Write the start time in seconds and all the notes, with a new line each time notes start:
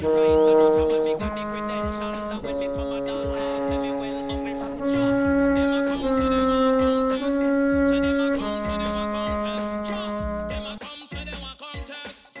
0.00 D#3
1.18 G#3
2.42 C#3
4.77 C#4
6.01 C4
7.19 C#4
8.39 G#3